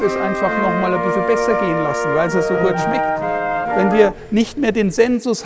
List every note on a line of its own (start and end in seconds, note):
0.00 0.46 C4
0.00 0.47 G4
0.00 0.92 C5
0.00 0.91 D#5
0.47 0.92 A3
0.47 2.30 F4
0.91 2.30 A#3
0.91 3.21 A#4
0.91 2.28 D5
2.30 2.53 F#3
2.30 2.76 A#3
2.30 2.72 D#5
2.56 2.79 F3
2.72 3.68 D#4
2.72 3.18 G5
2.79 3.19 D#3
3.19 3.64 G#3
3.19 3.66 C5
3.19 4.12 F5
3.64 4.10 A#3
3.64 4.15 D4
3.64 3.90 A#4
3.90 4.13 G#4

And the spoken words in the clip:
es einfach noch mal ein bisschen besser gehen lassen, weil es ja so gut schmeckt, wenn wir nicht mehr den Sensus